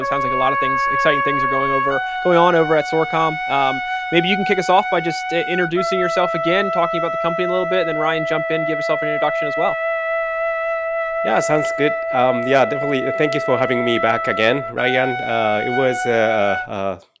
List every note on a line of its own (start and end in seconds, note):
0.00 1.90 C#5
1.90 5.71 F#5
5.75 14.76 E5
14.76 16.67 F#5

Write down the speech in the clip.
It sounds like a lot of things, exciting things, are going over going on over at Soracom. Um, maybe you can kick us off by just uh, introducing yourself again, talking about the company a little bit, and then Ryan jump in, give yourself an introduction as well. Yeah, sounds good. Um, yeah, definitely. Thank you for having me back again, Ryan. Uh, it was uh, a uh,